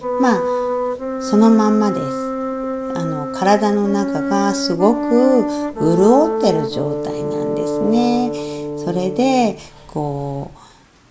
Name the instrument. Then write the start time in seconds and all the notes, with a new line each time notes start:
bassoon
0.00 B3
0.98 C4
3.81 C#4
4.77 D4
5.74 A3
6.68 D3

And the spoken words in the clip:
まあそのまんまです。あの体の中がすごく潤ってる状態なんですね。それでこう